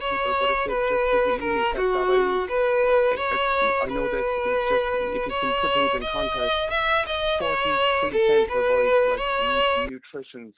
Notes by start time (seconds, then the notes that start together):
0.00 C#5
0.68 B4
1.40 A#4
1.77 F#4
2.48 B4
3.16 C#5
3.89 B4
5.29 C#5
6.01 D#5
6.70 E5
7.06 D#5
7.40 C#5
8.12 A4
8.48 B4
9.17 C#5